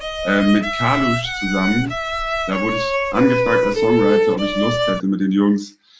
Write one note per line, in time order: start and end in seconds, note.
0.00 0.62 D#5
0.62 1.24 E5
1.24 1.86 F#5
1.89 2.51 E5
2.51 3.13 C#5
3.13 3.74 B4
3.74 4.37 A4
4.38 5.00 D5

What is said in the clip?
äh, mit Kalusch zusammen. Da wurde ich angefragt als Songwriter, ob ich Lust hätte, mit den Jungs